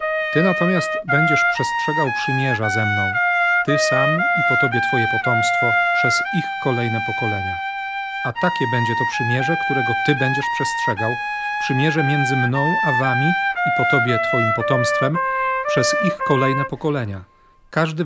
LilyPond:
\new Staff \with { instrumentName = "trumpet" } { \time 4/4 \tempo 4 = 115 dis''2 f''4 ais''4 | gis''4 fis''4 f''4 dis''4 | f''4 g''4 f''2 | g''1 |
ais''4. gis''8 g''4. gis''8 | ais''4 gis''2 g''4 | a''4 g''4 f''4 e''4 | d''4 c''4 d''4 c''4 | }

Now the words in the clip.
Ty natomiast będziesz przestrzegał przymierza ze mną, ty sam i po tobie twoje potomstwo przez ich kolejne pokolenia. A takie będzie to przymierze, którego ty będziesz przestrzegał, przymierze między mną a wami i po tobie twoim potomstwem przez ich kolejne pokolenia każdy